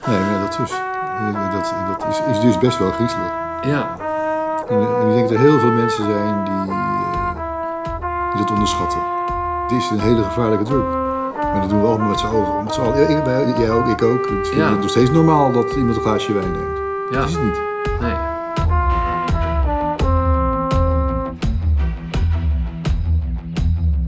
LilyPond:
\new Staff \with { instrumentName = "trombone" } { \time 4/4 \tempo 4 = 90 e'4 fis'4 e'4 dis'4 | e'2 dis'4 b4 | a'4 e'4 f'4 e'4 | f'2. e'4 |
c'4 d'8 dis'8 f'8 d'8 dis'4~ | dis'8 f'8 g'2.~ | g'2 gis'4 e'4 | f'4 e'8 d'8 c'2 | }